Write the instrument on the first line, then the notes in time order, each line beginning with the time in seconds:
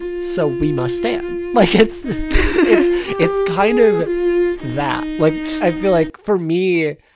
viola
0.00 F4
2.04 D#4
2.53 F4
3.06 G4
3.56 G#4
4.05 F4
4.60 D#4